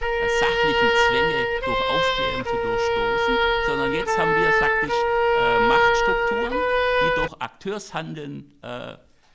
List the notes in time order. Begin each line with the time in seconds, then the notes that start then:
0.01 A#4
1.61 C5
2.45 A#4
4.06 A4
4.88 A#4
6.50 B4